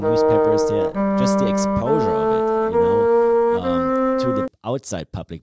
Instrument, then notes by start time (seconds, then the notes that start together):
bassoon
0.00 D#3
0.94 G3
1.84 A3
2.71 A#3
3.61 C4